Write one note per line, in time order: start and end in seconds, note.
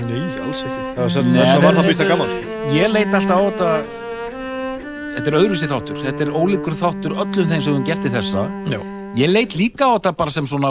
0.00 0.95 C4
0.97 1.93 F3
1.94 2.41 A#3
2.44 2.90 A3
2.90 3.37 G3
3.39 3.84 A3
3.84 4.31 A#3
4.31 4.79 C4
4.82 5.76 D4
5.76 6.68 D3
6.68 9.54 G3